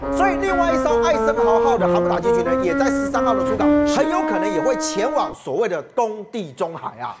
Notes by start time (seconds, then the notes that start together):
0.01 C#3
0.45 C#4
0.67 C4
0.87 A#3
1.12 A3
1.34 A#3
1.77 F3
2.22 A#3
2.44 C4
2.66 C#4
3.13 C4
3.57 D4
3.99 D#4